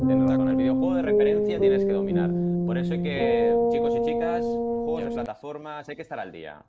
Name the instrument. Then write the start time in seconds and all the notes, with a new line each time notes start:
tuba
0.00 C4
1.04 G#3
1.58 G3
2.10 F3
3.18 A#3